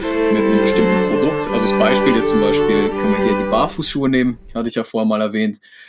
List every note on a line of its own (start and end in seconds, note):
0.00 0.36 A3
0.00 0.73 E4
0.00 1.46 A4
0.00 1.46 C5
0.36 0.72 G3
0.73 1.08 F#3
0.73 3.66 D4
1.08 1.44 D3
1.46 2.19 G3
1.46 2.56 G4
1.46 2.19 B4
2.19 2.90 D3
2.19 2.94 A4
2.56 2.89 F#4
2.89 3.63 G3
2.89 3.63 G4
2.89 3.68 B4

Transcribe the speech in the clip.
mit einem bestimmten Produkt, also das Beispiel jetzt zum Beispiel, können wir hier die Barfußschuhe nehmen, hatte ich ja vorher mal erwähnt.